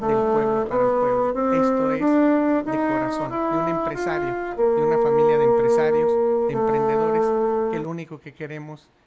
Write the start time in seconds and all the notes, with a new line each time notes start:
0.00 A3
0.69 B3
1.33 C4
1.98 D4
2.65 D#4
3.29 E4
3.93 F4
4.56 A#3
6.52 A3